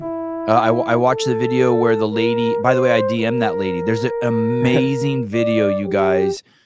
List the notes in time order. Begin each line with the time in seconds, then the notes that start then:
0.00 E4
1.07 A4
2.11 A#4
2.63 C5
3.18 A#4
5.32 D5
5.83 G4